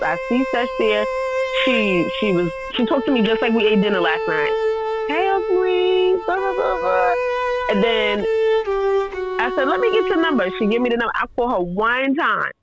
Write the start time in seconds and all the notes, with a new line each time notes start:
0.00 C5
2.74 A4
6.36 B4
8.20 A4
8.65 G4
9.13 F#4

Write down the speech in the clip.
I see Sesh there. She she was she talked to me just like we ate dinner last night. Hey, Marie, blah blah blah blah. And then I said, "Let me get your number." She gave me the number. I called her one time.